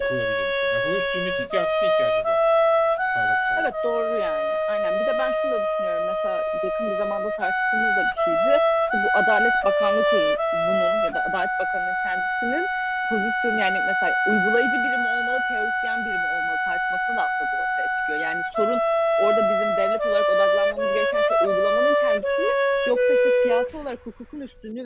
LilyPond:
\new Staff \with { instrumentName = "clarinet" } { \time 4/4 \tempo 4 = 81 cis''2 dis''4 e''4 | fis''4 dis''2.~ | dis''2 fis''4 e''4 | fis''4 d''4 e''4 fis''4~ |
fis''1~ | fis''1~ | fis''4 e''2 d''4 | cis''8 d''16 e''16 d''4 cis''4 b'4 | }